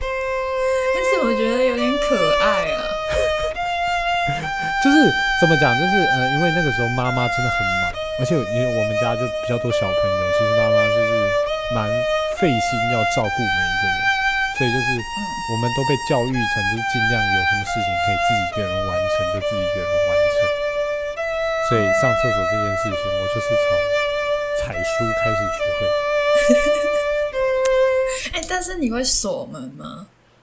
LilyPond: \new Staff \with { instrumentName = "violin" } { \time 4/4 \tempo 4 = 68 c''2 d''4 dis''4 | f''4 g''2. | f''4 dis''2 d''4~ | d''4 dis''4 f''4 g''4~ |
g''8 gis''8 ais''4. gis''8 g''4 | f''4 dis''4 d''2 | e''2 d''2 | e''4 d''2 c''4 | }